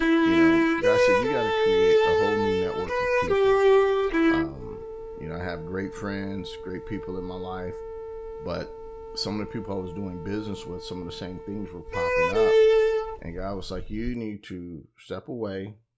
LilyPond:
\new Staff \with { instrumentName = "violin" } { \time 4/4 \tempo 4 = 146 e'2 b'4 a'4~ | a'2. b'4 | g'2 e'4 a'4~ | a'1~ |
a'1~ | a'1~ | a'1~ | a'4 b'4 a'2 | }